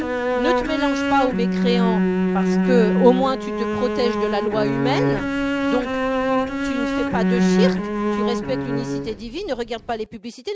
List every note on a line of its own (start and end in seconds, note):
0.00 0.65 B3
0.65 1.30 C#4
1.31 3.22 F#3
3.22 4.51 G#3
4.53 5.17 C#3
5.18 5.83 C#4
5.83 6.47 C4
6.47 7.11 C#4
7.11 7.76 F#3
7.77 8.42 G#3
8.42 9.06 C#3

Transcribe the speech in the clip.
ne te mélange pas aux mécréants parce que au moins tu te protèges de la loi humaine, donc tu ne fais pas de shirk, tu respectes l'unicité divine, ne regarde pas les publicités,